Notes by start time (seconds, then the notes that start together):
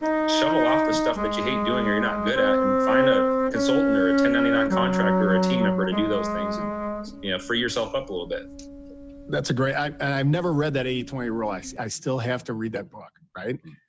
0.01 D#4
1.15 G#3
2.34 C4
3.52 C#4
4.69 F#3
5.91 G#3
7.06 C#4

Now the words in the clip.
shovel off the stuff that you hate doing or you're not good at and find a consultant or a 1099 contractor or a team member to do those things and, you know, free yourself up a little bit. That's a great, I, and I've never read that 80 20 rule. I, I still have to read that book, right?